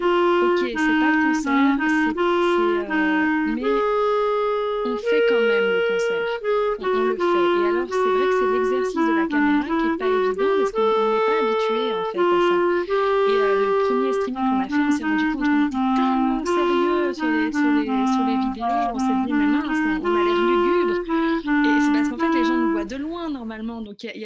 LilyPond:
\new Staff \with { instrumentName = "clarinet" } { \time 4/4 \tempo 4 = 84 f'4 dis'4 cis'8 dis'8 f'4 | dis'4 gis'2 ais'4~ | ais'4 gis'8 fis'8 f'4 fis'4~ | fis'8 e'8 d'8 e'8 fis'8 g'8 a'4~ |
a'4 f'4 g'2 | c'8 d'8 dis'8 d'8 c'4 f'4 | dis'8 d'8 c'4 ais8 c'8 d'8 dis'8 | f'4. e'8 d'4 e'4 | }